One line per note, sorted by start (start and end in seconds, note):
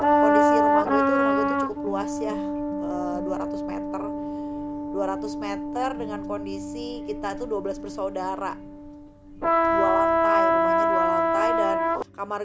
0.00 0.86 D4
0.86 1.69 C#4
1.69 9.40 D4
9.42 12.00 E4